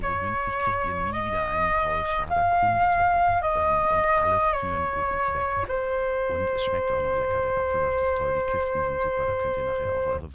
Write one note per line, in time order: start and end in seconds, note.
0.02 1.12 C#5
1.12 2.25 D#5
2.29 3.41 F5
3.41 4.52 D#5
4.52 5.66 C#5
5.68 10.20 C5